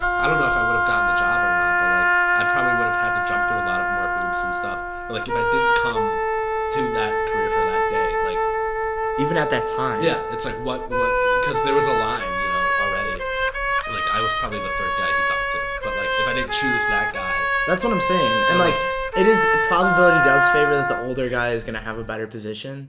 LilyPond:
\new Staff \with { instrumentName = "oboe" } { \time 4/4 \tempo 4 = 91 f'1~ | f'1 | ais'4 a'2.~ | a'1~ |
a'8 b'4 a'4 cis''4. | c''8 cis''8 dis''4 cis''2 | c''4 gis'4 cis''4 c''4~ | c''4 a'4 f'2 | }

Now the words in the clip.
I don't know if I would have gotten the job or not, but like, I probably would have had to jump through a lot of more hoops and stuff. Or like, if I didn't come to that career for that day, like, Even at that time. yeah, it's like what what because there was a line, you know, already. And like I was probably the third guy he talked to. But like if I didn't choose that guy, That's what I'm saying. And like, like- it is probability does favor that the older guy is gonna have a better position.